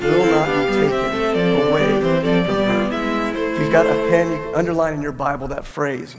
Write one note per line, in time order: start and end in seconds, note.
0.00 0.21 D4
0.00 0.21 F4
0.00 0.44 A4
0.00 0.90 F5
0.21 0.43 C4
0.21 0.43 E4
0.43 0.66 B3
0.43 0.66 D4
0.43 1.11 G4
0.66 0.89 G3
0.66 0.89 B3
0.89 1.11 C4
0.89 1.76 C4
0.89 1.33 E5
1.11 1.35 A3
1.11 1.78 A4
1.33 1.55 F3
1.33 2.01 D5
1.55 1.77 D3
1.76 2.00 G3
1.76 1.99 B3
1.76 2.22 G4
2.00 2.24 E3
2.00 2.44 C4
2.00 2.24 C5
2.22 2.46 F3
2.22 2.44 A4
2.22 2.90 D5
2.44 2.90 G3
2.44 3.34 B3
2.44 2.67 G4
2.67 2.89 F4
2.89 3.35 G#3
2.89 4.68 E4
2.89 3.33 E5
3.33 4.70 A3
3.33 4.71 A3
3.33 4.67 C5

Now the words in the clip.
will not be taken away from her. If you've got a pen, you underline in your Bible that phrase,